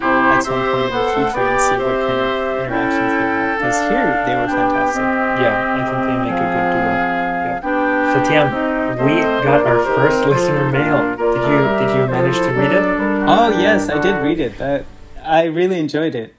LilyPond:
<<
  \new Staff \with { instrumentName = "flute" } { \time 4/4 \tempo 4 = 134 c''4 e''4 fis''4 g''4 | e''2 g''2 | f''2 g''4 dis''4~ | dis''2 f''2~ |
f''4 g''2 dis''4~ | dis''4 d''4 c''2 | ais'4 d''4 e''4 c''4 | d''4 ais'2 a'4 | }
  \new Staff \with { instrumentName = "oboe" } { \time 4/4 g'4 c''2 d''4 | c''2 a'2~ | a'2 g'2~ | g'2 gis'2~ |
gis'4 g'2. | c''4. ais'4. a'4 | f'4 ais'2 a'4~ | a'4. fis'8 g'4 fis'4 | }
  \new Staff \with { instrumentName = "clarinet" } { \time 4/4 e'4 g'4 a'4 g'4~ | g'2 e'2 | d'2. c'4~ | c'1~ |
c'4 d'2 dis'4 | c'4 d'8 f'8 g'8 c'8 f'8 dis'8 | d'4 f'4 g'4 f'8 e'8 | d'1 | }
  \new Staff \with { instrumentName = "bassoon" } { \time 4/4 c4 c'4 b8 a8 b4 | c'2 cis'2 | d'2 b4 c'4~ | c'4 c4 f2~ |
f4 b2 c'4 | a4 ais4 dis4 f4 | ais,4 ais8 a8 g4 f4 | fis4 g4 g,4 d4 | }
>>